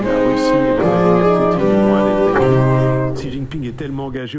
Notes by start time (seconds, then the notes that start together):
0.00 G#3 C4 D#4 C5
0.80 F3 F4 G#4 D5
1.21 D#4
1.57 G3 D4 G4 B4
2.36 C3 D#4 C5